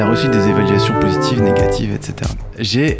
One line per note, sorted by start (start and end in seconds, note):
0.00 0.24 E3
0.00 0.91 E4
0.00 0.91 G4
0.00 0.45 B4
0.26 0.48 D3
0.47 0.70 C3
0.47 1.35 A4
0.72 0.92 A2
0.91 1.35 D3
0.91 1.13 D4
0.91 1.36 F#4
1.14 1.36 C4
1.35 1.80 G2
1.35 1.81 B3
1.35 1.81 D4
1.35 1.80 G4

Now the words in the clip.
a reçu des évaluations positives, négatives, etc. J'ai